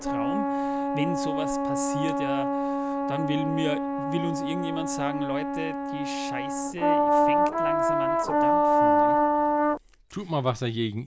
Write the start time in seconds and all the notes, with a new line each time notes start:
0.00 C#4
6.79 D4
7.51 E4
8.30 D4